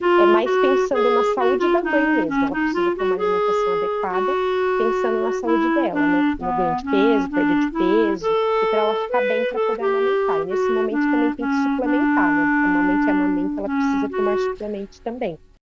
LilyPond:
\new Staff \with { instrumentName = "clarinet" } { \time 4/4 \tempo 4 = 132 f'4 fis'4 gis'4 fis'8 f'8 | dis'4 cis'8 dis'8 f'8 fis'8 gis'4~ | gis'4 fis'2. | e'4 d'4 b4 cis'4 |
d'4 e'4 a'2 | b'4 a'8 g'4. fis'4 | d'4 cis'4 d'2~ | d'2 cis'4 fis'4 | }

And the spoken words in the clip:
é mais pensando na saúde da mãe mesmo. Ela precisa ter uma alimentação adequada pensando na saúde dela, né? No ganho de peso, perda de peso, e para ela ficar bem para poder amamentar. E nesse momento também tem que suplementar, né? A mamãe que amamenta, ela precisa tomar suplementos também.